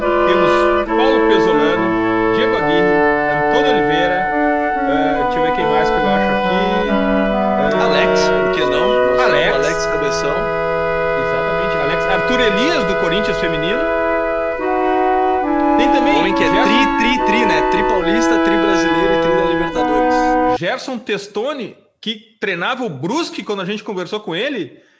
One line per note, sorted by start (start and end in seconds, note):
0.00 0.85 G#3
0.00 0.85 F4
0.00 0.86 B4
0.00 0.86 D5
0.85 1.71 A3
0.85 1.49 E4
0.85 5.14 A4
0.85 2.55 C#5
1.49 1.71 D4
1.72 2.57 A2
1.72 2.56 E4
2.55 4.28 D3
2.55 6.85 D4
2.55 6.84 F#5
4.29 4.72 D4
4.74 5.17 C#4
5.14 5.57 B3
5.14 7.71 B4
5.57 6.00 A3
6.01 6.42 G3
6.42 6.85 F#3
6.85 7.73 G3
6.85 7.28 C#4
6.85 8.54 E5
7.30 7.70 B3
7.70 8.58 F#3
7.70 9.41 F#4
7.70 8.58 A#4
8.54 9.44 B3
8.54 16.28 B4
8.54 9.40 D#5
9.42 13.69 E3
9.42 14.57 G#4
9.42 14.59 E5
13.69 14.55 E4
14.58 15.41 D#4
14.58 15.43 F#4
14.58 15.43 F#5
15.41 16.27 D4
15.41 17.15 E4
15.41 16.28 G#5
16.28 17.16 C#4
16.28 17.14 C#5
16.28 17.99 A5
17.16 17.99 D#4
17.16 18.02 F#4
17.16 20.57 B4
17.99 18.84 E4
17.99 19.71 E4
17.99 19.71 G#5
18.85 19.71 E3
19.71 20.57 B3
19.71 20.57 D#4
19.71 20.57 F#5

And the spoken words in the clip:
Temos Paulo Pesolano, Diego Aguirre, Antônio Oliveira. Uh, deixa eu ver quem mais que eu acho aqui. Uh, Alex, por que não? Nosso Alex, Alex Cabeção. Exatamente. Alex Arthur Elias, do Corinthians Feminino. Tem também. O homem que é Gerson... tri, tri, tri, né? Tri paulista, tri brasileiro e tri da Libertadores. Gerson Testoni, que treinava o Brusque quando a gente conversou com ele,